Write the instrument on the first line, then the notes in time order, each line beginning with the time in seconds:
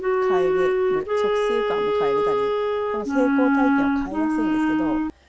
clarinet
0.00 F#4
1.05 G#4
3.05 C#4
4.10 D#4